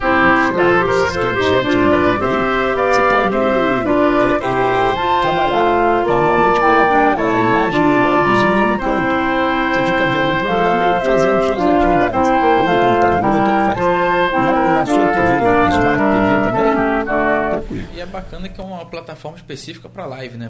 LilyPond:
<<
  \new Staff \with { instrumentName = "flute" } { \time 4/4 \tempo 4 = 109 c''2. d''4 | e''4 f''4 e''4 d''4 | g''4 a''8 g''8 f''4 a''4 | g''4 a''2 ais''4 |
g''2. f''4 | e''4 f''4 g''4 f''4 | g''4 a''4 g''4 f''4~ | f''4 e''2 d''4 | }
  \new Staff \with { instrumentName = "oboe" } { \time 4/4 g'4 a'8 ais'8 c''4. b'8 | c''4 d''4 c''4 b'4 | c''2. d''4~ | d''4 cis''4 d''2 |
c''1~ | c''4. b'8 c''2 | ais'4 c''4. ais'8 a'4 | d''8 c''8 ais'4 a'8 g'8 fis'4 | }
  \new Staff \with { instrumentName = "clarinet" } { \time 4/4 e'4 f'8 g'8 a'8 g'8 f'4 | g'2. f'4 | g'4 f'2. | e'8 d'8 e'4 f'2 |
e'2. a'4 | g'4 f'4 e'4 f'4 | e'4 f'4 e'4 f'8 e'8 | d'2 cis'4 a4 | }
  \new Staff \with { instrumentName = "bassoon" } { \time 4/4 c'4 f4 f'8 dis'8 d'4 | c'4 b4 c'4 d'4 | e'4 f'4 a4 ais4~ | ais4 a4 d'4 g4 |
c'2. f4 | c'4 d'4 c'8 ais8 a4 | g4 f4 c'4 d'8 f8 | ais8 a8 g4 a4 d4 | }
>>